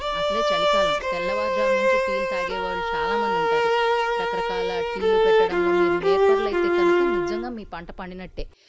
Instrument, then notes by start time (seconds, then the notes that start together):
violin
0.00 D5
1.01 C5
2.49 A#4
5.00 A4
5.51 F4
6.02 G4
6.51 F4